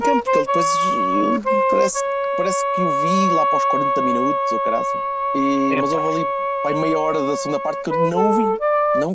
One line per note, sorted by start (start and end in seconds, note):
0.00 0.24 A#4
0.25 0.45 C5
0.45 1.40 C#5
1.44 1.91 C5
1.92 7.87 C#5
7.88 8.11 B4
8.11 8.58 A4
8.58 9.06 D5